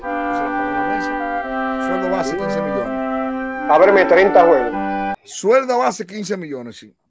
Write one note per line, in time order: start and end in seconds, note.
0.00 1.41 B3
0.00 1.42 D4
0.00 3.75 G4
0.00 0.49 F5
0.50 1.19 G5
1.19 1.42 F5
1.41 2.35 C4
1.41 2.34 C4
1.41 2.36 E5
2.34 2.81 G3
2.34 2.82 B3
2.34 2.84 D5
2.82 3.76 C4
2.82 3.54 C4
2.82 3.28 E5
3.28 4.21 G5
3.56 3.74 D4
3.74 4.23 C#4
3.74 4.19 E4
3.74 4.71 A4
4.19 5.13 D4
4.19 4.71 D4
4.19 4.70 F#5
4.71 5.14 G3
4.71 5.14 B4
4.71 5.14 G5